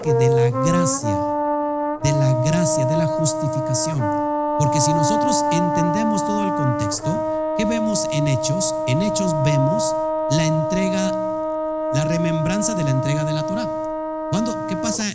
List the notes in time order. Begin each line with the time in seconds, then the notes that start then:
0.00 A#3
0.50 C4
1.00 D4
1.99 D#4
3.97 D4
6.98 D#4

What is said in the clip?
que de la gracia de la gracia, de la justificación. Porque si nosotros entendemos todo el contexto, ¿qué vemos en Hechos? En Hechos vemos la entrega, la remembranza de la entrega de la Torah. ¿Cuándo, ¿Qué pasa